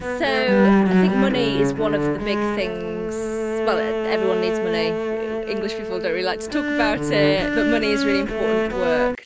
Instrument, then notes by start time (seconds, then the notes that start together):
cello
0.00 B3
0.25 A3
0.47 G3
0.86 F#3
1.08 G3
1.33 C#3
1.77 D3
2.19 G#3
2.59 A3
6.51 D4
6.95 D3
7.40 D4
7.82 C#4
8.29 A3
8.71 B3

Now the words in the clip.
So I think money is one of the big things. Well, everyone needs money. English people don't really like to talk about it, but money is really important work